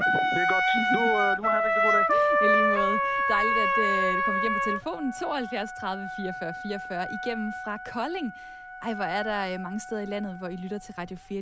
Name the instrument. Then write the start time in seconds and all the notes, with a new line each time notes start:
trumpet
0.00 F#5
1.42 E5
2.08 D5
2.75 C#5
4.81 F#5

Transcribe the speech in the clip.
Det er godt. Du, øh, du må have en rigtig god dag. I lige måde. Dejligt, at øh, du kom igennem på telefonen. 72 30 44 44 igennem fra Kolding. Ej, hvor er der øh, mange steder i landet, hvor I lytter til Radio 4